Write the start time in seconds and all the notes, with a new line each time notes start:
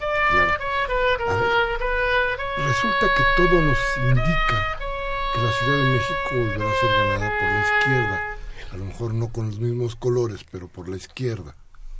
0.00 D5
0.59 C#5
0.88 B4
1.18 A#4
1.79 B4
2.38 C#5
4.15 D#5
4.79 C#5
6.58 C5
7.19 G#4